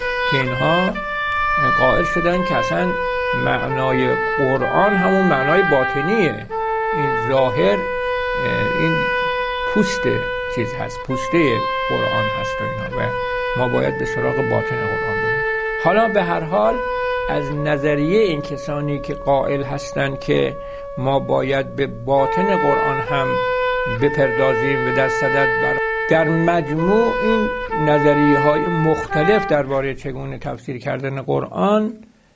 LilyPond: \new Staff \with { instrumentName = "oboe" } { \time 4/4 \tempo 4 = 65 b'8 c''8 d''4. c''8 b'4 | a'4 g'2 a'4 | b'1 | c''2 b'4 a'4~ |
a'2 b'4 cis''4~ | cis''1 | a'4 b'4 a'2~ | a'4 b'4 a'4. g'8 | }